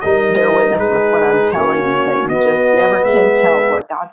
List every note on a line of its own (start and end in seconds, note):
0.00 0.78 G3
0.00 1.55 D#4
0.00 0.77 A#4
0.00 0.76 D#5
0.77 1.54 G#3
0.77 1.53 G#4
0.77 1.51 B4
1.51 2.29 A#3
1.51 2.31 C#4
1.51 3.05 F#4
1.51 2.27 C#5
2.28 3.03 B3
2.28 3.81 B3
2.28 3.03 D#5
3.03 3.79 G#3
3.03 3.81 G#4
3.03 3.79 E5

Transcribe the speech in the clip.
bear witness with what I'm telling you that you just never can tell what God